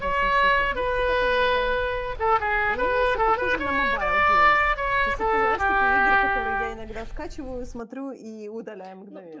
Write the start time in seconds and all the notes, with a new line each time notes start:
0.00 C#5
0.75 B4
2.19 A4
2.39 G#4
2.77 B4
3.17 A4
3.37 B4
3.59 C#5
3.99 D5
4.76 C#5
5.18 A4
5.58 G4